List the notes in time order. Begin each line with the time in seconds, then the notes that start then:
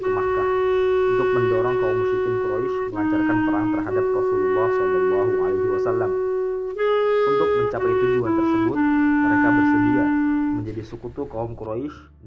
0.00 F#4
2.92 D#4
3.86 F#4
6.75 G#4
7.76 F#4
8.22 E4
8.71 D4